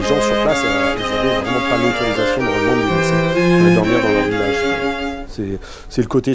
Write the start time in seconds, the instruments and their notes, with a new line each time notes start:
0.00 cello G#3, viola G#4, violin C5 D#5
0.48 cello C#4, violin C#5 F5
0.97 cello C4, violin D#5
1.44 cello C#4, violin C#5 F5
1.91 cello A#3, violin D5
2.15 cello D4, violin C5
2.38 cello D#4, viola G4, violin A#4 G5
2.86 cello E3, violin C5
3.33 cello F3, viola F4, violin G#5
3.81 cello C4, viola E4, violin C#5 G5
4.05 viola D#4, violin G#4
4.28 viola C#4, cello C#4, violin F5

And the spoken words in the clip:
gens sur place, ils avaient vraiment pas l'autorisation normalement de nous laisser dormir dans leur village. C'est, le côté